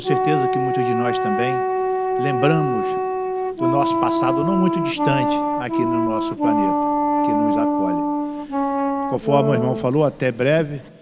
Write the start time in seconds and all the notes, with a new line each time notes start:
0.00 F#4
3.54 E4
4.93 D4
5.64 E4
6.34 D4
8.45 C#4
9.18 A3